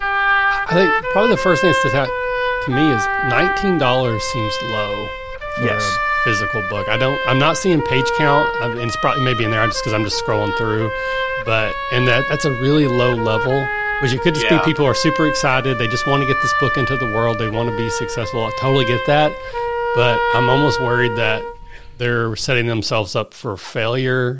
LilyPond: \new Staff \with { instrumentName = "oboe" } { \time 4/4 \tempo 4 = 89 g'4 a'8 b'8 c''4 b'4 | g'2 c''2 | d''2 c''4. ais'8~ | ais'4 dis''4 d''8 c''8 ais'4 |
c''4 cis''2 c''8 ais'8 | gis'4 ais'4 c''4 d''4~ | d''2 ais'4 c''4~ | c''4 ais'2. | }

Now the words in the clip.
I think probably the first thing that's to, to me is nineteen dollars seems low. yes. physical book. I don't. I'm not seeing page count. I mean, it's probably maybe in there just because I'm just scrolling through. But and that that's a really low level which it could just yeah. be people are super excited. They just want to get this book into the world. They want to be successful. I totally get that. But I'm almost worried that they're setting themselves up for failure.